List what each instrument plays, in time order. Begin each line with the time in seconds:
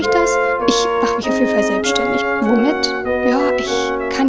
0.00 tuba A3, trombone F4, horn C5, trumpet F5
0.58 tuba A#3, horn A#4, trumpet C#5
1.22 tuba C4, trombone D#4, horn G#4, trumpet D#5
1.82 trombone C#4, tuba C#4, trumpet F5
2.45 tuba A#3, horn F#4, trumpet F#5
3.03 tuba B3, trombone B3, trumpet D#5
3.38 trumpet E5
3.63 tuba A#3, trombone C#4, trumpet F#5
3.99 trumpet E5
4.10 trumpet F#5